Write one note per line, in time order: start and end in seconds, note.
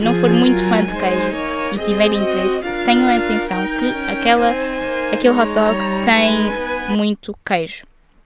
0.00 0.44 F3
0.00 0.87 F4
0.00 0.42 G#4
0.00 1.75 G#5
0.42 0.88 F#3
0.42 0.85 A#4
0.87 1.32 G#3
0.87 1.74 D#4
0.93 1.33 C5
1.32 1.75 A#3
1.32 1.76 C#5
1.76 2.62 C4
1.76 2.18 G#4
1.76 2.61 D#5
1.76 2.63 D#5
2.18 2.61 F#4
2.61 3.49 D4
2.61 3.49 F4
2.61 4.37 A#4
2.61 3.48 F5
3.48 3.92 D#4
3.48 6.95 D#4
3.48 4.35 G5
3.92 4.36 C#4
4.36 4.81 C4
4.36 5.24 C5
4.36 5.23 G#5
4.83 5.21 A#3
5.21 5.64 G#3
5.21 6.11 C#5
5.21 6.10 A#5
5.68 6.11 G3
6.11 6.54 G#3
6.11 6.95 B4
6.11 6.95 G#5
6.55 6.95 B3